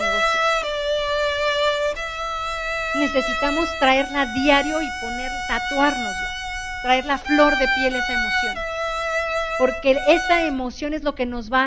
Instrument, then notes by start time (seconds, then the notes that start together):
violin
0.00 E5
0.62 D5
1.96 E5
3.94 F#5
7.24 G5
7.90 F#5
8.54 E5
9.93 F#5